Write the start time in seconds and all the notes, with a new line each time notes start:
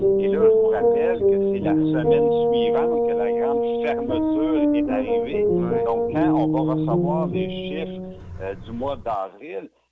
0.00 G3
0.38 A3
0.79 A#3
1.19 G3
1.61 D#3
2.03 A#3
4.08 D#4
4.55 D4
4.87 C4
5.07 A#3
5.32 G#3
5.48 F3
5.70 A#3
6.12 D#3
6.89 F3
7.32 F#3